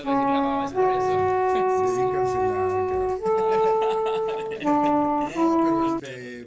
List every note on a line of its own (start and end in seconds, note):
0.00 0.71 C#4
0.71 3.18 F#4
3.18 4.59 A4
4.59 5.29 D4
5.31 6.00 E4